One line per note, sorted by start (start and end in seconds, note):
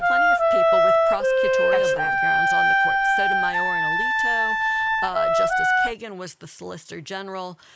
0.00 0.38 F5
0.38 1.17 E5
1.19 1.97 C5
1.97 3.52 G5
3.52 5.10 A5
5.13 5.49 E5
5.49 5.89 F#5